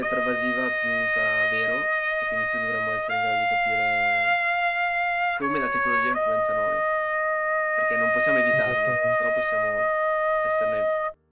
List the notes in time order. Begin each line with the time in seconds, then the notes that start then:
0.01 D#5
3.09 F5
5.41 C#5
6.14 D#5